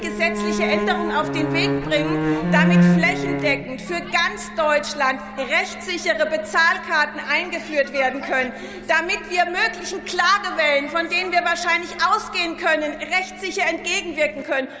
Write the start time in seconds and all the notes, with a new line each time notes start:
0.00 G#3
1.21 C#3
1.84 D#3
2.42 F3
3.02 C#3
3.61 G#3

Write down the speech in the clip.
gesetzliche Änderung auf den Weg bringen, damit flächendeckend für ganz Deutschland rechtssichere Bezahlkarten eingeführt werden können, damit wir möglichen Klagewellen, von denen wir wahrscheinlich ausgehen können, rechtssicher entgegenwirken können.